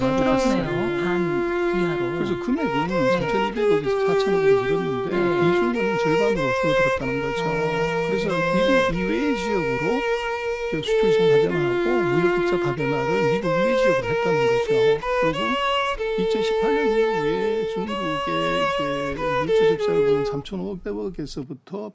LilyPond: \new Staff \with { instrumentName = "violin" } { \time 4/4 \tempo 4 = 94 c'4 f'2. | ais'8 c''8 ais'8 gis'8 g'2 | f'4 ais'4 c''4 ais'4~ | ais'4 c''4 ais'2~ |
ais'4 a'4 f'2 | ais'4 c''4 ais'4 a'8 b'8 | cis''4 a'2. | cis''2 b'8 a'8 gis'4 | }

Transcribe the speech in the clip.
낮아졌어요. 반 이하로. 그래서 금액은 네. 3,200억에서 4,000억으로 늘었는데 네. 비중은 절반으로 줄어들었다는 거죠. 아, 그래서 네. 미국 이외의 지역으로 이제 수출 시장 다변화하고 무역 흑자 다변화를 미국 이외 지역으로 했다는 거죠. 그리고 2018년 이후에 중국의 이제 무역수 적자를 보면 3,500억에서부터